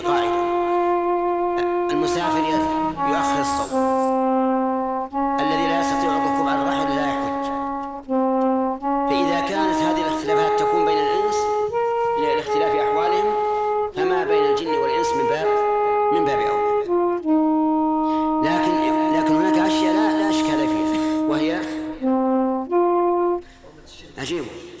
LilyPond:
\new Staff \with { instrumentName = "saxophone" } { \time 4/4 \tempo 4 = 82 f'2. dis'4 | cis'4 c'2 cis'4~ | cis'2. c'4 | cis'4 dis'4 gis'2 |
ais'4 gis'2 fis'8 gis'8 | ais'4 gis'2 f'8 dis'8~ | dis'1~ | dis'2 c'4 f'4 | }